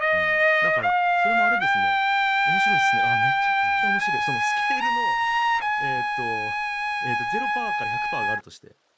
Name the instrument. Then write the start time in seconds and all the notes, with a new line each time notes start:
trumpet
0.00 D#5
0.82 F5
1.60 G5
4.00 G#5
4.80 A#5
5.60 G#5